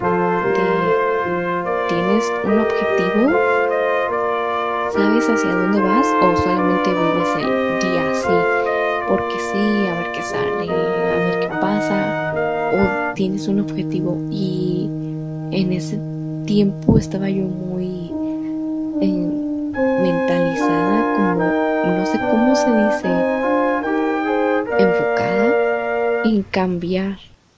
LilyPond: <<
  \new Staff \with { instrumentName = "trumpet" } { \time 4/4 \tempo 4 = 73 c''2 d''4 dis''4 | f''8 dis''8 d''4 ais'4 c''4 | d''4 dis''4 f''8 dis''8 d''4~ | d''4 dis''4 fis''4 f''4 |
g''1~ | g''1 | gis''2 g''2 | gis''4 g''4 f''2 | }
  \new Staff \with { instrumentName = "horn" } { \time 4/4 a'8 ais'8 c''4. ais'4. | c''4 ais'2 a'4 | b'4 c''2 ais'4~ | ais'1~ |
ais'1~ | ais'1 | c''4 ais'2 d''4 | c''4 ais'8 c''8 d''2 | }
  \new Staff \with { instrumentName = "trombone" } { \time 4/4 f'2. g'4 | f'2 g'4 f'4~ | f'8 dis'16 f'16 g'4 f'2~ | f'4 ais4 dis'4. d'8 |
dis'1~ | dis'1~ | dis'4 f'4 dis'4 d'4 | dis'8 f'8 g'8 gis'8 ais'2 | }
  \new Staff \with { instrumentName = "tuba" } { \time 4/4 f8 g8 a8 f8 ais4 a8 g8 | a4 ais4 dis'2 | d'4 c'4 a4 ais4~ | ais8 gis8 fis8 f8 dis4 ais4 |
dis1~ | dis2 dis'4 d'4 | c'4 d'4 dis'4 b4 | c'8 d'8 dis'4 ais2 | }
>>